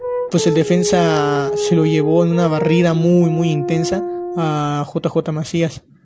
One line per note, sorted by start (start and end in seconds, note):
0.00 0.29 B4
0.35 0.60 A4
0.60 2.29 G#4
2.29 2.86 A#4
2.89 4.60 F4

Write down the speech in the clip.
pues el defensa se lo llevó en una barrida muy muy intensa a JJ Macías.